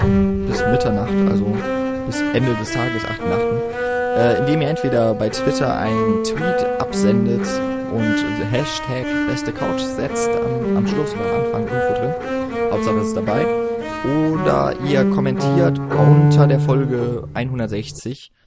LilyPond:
\new Staff \with { instrumentName = "double bass" } { \time 4/4 \tempo 4 = 113 g4 b4 g4 c'4 | d'8 dis'8 e'4 ais4 b4~ | b2 c'4 a4 | b4 g4 c'4 d'4 |
dis'4 d'4 c'4 ais4 | g8 gis8 ais4 b4 c'8 ais8 | a4 ais4 dis'4 fis4 | g4 cis4 d2 | }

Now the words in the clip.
bis Mitternacht, also bis Ende des Tages, 8.8., äh, indem ihr entweder bei Twitter einen Tweet absendet und Hashtag beste Couch setzt am, am Schluss oder am Anfang irgendwo drin. Hauptsache es ist dabei oder ihr kommentiert unter der Folge 160.